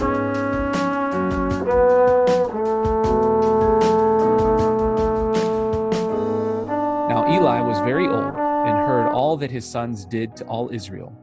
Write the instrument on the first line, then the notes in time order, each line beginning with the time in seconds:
trombone
0.00 C#4
1.64 B3
2.52 A3
6.67 D4
7.91 C#4
8.33 D4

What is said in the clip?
Now Eli was very old and heard all that his sons did to all Israel,